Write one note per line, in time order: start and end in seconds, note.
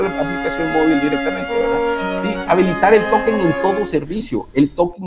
0.00 1.00 C#3
0.00 2.95 C#4
0.00 1.46 G#4
0.00 1.95 F5
1.01 1.47 C#4
1.47 1.96 A#3
1.47 2.45 A#4
1.95 2.45 F#3
1.95 2.20 D#5
2.23 2.35 F5
2.35 2.46 F#5
2.45 3.43 G#3
2.45 3.92 G#4
2.45 3.29 D#5
2.95 3.43 C4
3.29 3.90 C#5
3.43 3.93 C#3
3.43 3.92 F4